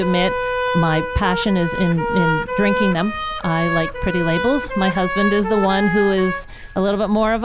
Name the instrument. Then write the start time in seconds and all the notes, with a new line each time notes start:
oboe
0.00 B4
1.22 A#4
1.45 B4
1.96 A#4
2.47 B4
2.96 D#5
3.42 C#5
3.93 B4
4.69 C5
4.93 C#5
5.43 A4
5.67 G#4
6.16 C#5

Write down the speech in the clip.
admit, my passion is in, in drinking them. I like pretty labels. My husband is the one who is a little bit more of